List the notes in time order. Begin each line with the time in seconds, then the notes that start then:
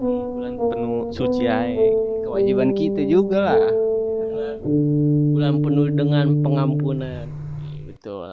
0.00 B3
0.58 A#3
1.19 B3
1.75 A3
2.32 G3
3.47 A3
4.64 D3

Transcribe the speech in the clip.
Tapi bulan penuh suci aja. Kewajiban kita juga lah. bulan penuh dengan pengampunan. Betul.